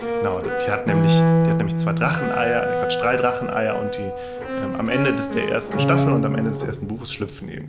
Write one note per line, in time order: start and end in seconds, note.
0.00 0.43 A#3
0.46 0.87 B3
0.87 2.15 E3
2.15 4.41 B3
4.43 4.86 C4
4.88 5.30 C#4
5.30 5.73 G#3
5.74 6.61 C#3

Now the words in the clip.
Genau, die hat nämlich, die hat nämlich zwei Dracheneier, äh, Quatsch, drei Dracheneier und die ähm, am Ende des, der ersten Staffel und am Ende des ersten Buches schlüpfen eben